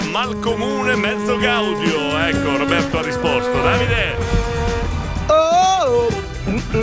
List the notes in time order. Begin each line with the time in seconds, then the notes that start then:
0.00 G#3
1.96 C#4
2.91 B3
3.88 A#3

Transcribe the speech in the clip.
Mal comune, mezzo gaudio. Ecco, Roberto ha risposto. Davide. Oh!